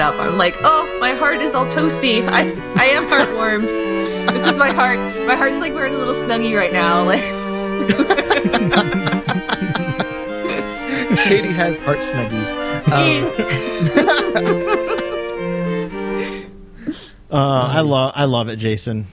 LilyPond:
<<
  \new Staff \with { instrumentName = "violin" } { \time 4/4 \tempo 4 = 117 e''2 dis''4 cis''4~ | cis''4 b'2 cis''4 | d''4 e''2 d''4~ | d''1~ |
d''8 dis''8 f''4 g''2 | f''2 g''4 gis''4 | g''8 f''8 dis''4 f''8 dis''8 d''4 | c''4 d''4 c''4 ais'4 | }
  \new Staff \with { instrumentName = "violin" } { \time 4/4 b'4 cis''4. b'4. | ais'4 fis'4. gis'8 a'4~ | a'4 b'4 a'8 e'8 fis'4~ | fis'4 a'4 ais'2~ |
ais'2. c''4~ | c''4 ais'2 c''4 | d''4 c''2 ais'4 | a'8 c''4 ais'4 a'8 g'4 | }
  \new Staff \with { instrumentName = "viola" } { \time 4/4 gis'4 fis'4. gis'16 a'16 gis'4 | fis'8 e'8 d'2 e'4 | d'2 cis'4 a4~ | a4 d'4 g'2 |
f'4. d'8 dis'2~ | dis'4 d'4 dis'2 | d'4 g'4 f'2~ | f'2~ f'8 dis'8 d'4 | }
  \new Staff \with { instrumentName = "cello" } { \time 4/4 gis4 ais4 b4 e4 | fis4 b,4 b4 a8 g8 | fis4 g4 a4 d4~ | d4 fis4 g4. a8 |
ais8 c'8 d'8 ais8 dis'8 d'8 c'8 ais8 | gis4 ais4 dis4 c'4 | b4 c'8 ais8 a4 ais4 | f8 a8 ais4 f4 g4 | }
>>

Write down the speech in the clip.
up, I'm like, oh, my heart is all toasty. I, I am heartwarmed. this is my heart. My heart's like wearing a little snuggie right now. Like Katie has heart snuggies. Um, Uh, I love I love it, Jason.